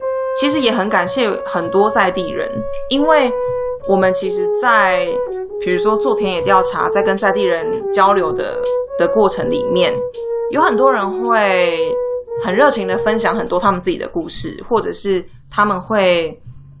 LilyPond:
\new Staff \with { instrumentName = "horn" } { \time 4/4 \tempo 4 = 142 c''2 cis''2~ | cis''2. b'4~ | b'4 cis''4 gis'4 cis''4 | b'8 fis'8 gis'2 b'4 |
a'4 b'4 a'8 g'8 fis'4 | b'4 cis''4 b'2 | ais'4 gis'4 fis'4 b'4~ | b'4 ais'8 gis'8 ais'2 | }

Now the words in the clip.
其实也很感谢很多在地人，因为我们其实在，在比如说做田野调查，在跟在地人交流的的过程里面，有很多人会很热情的分享很多他们自己的故事，或者是他们会